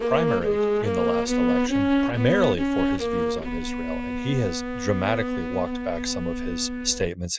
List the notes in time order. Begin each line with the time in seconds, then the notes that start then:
0.00 A#3
0.42 G#3
0.84 A#3
1.27 B3
1.69 C#4
2.16 B3
2.56 C#4
2.99 A#3
3.44 B3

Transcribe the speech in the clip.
primaried in the last election primarily for his views on Israel. And he has dramatically walked back some of his statements.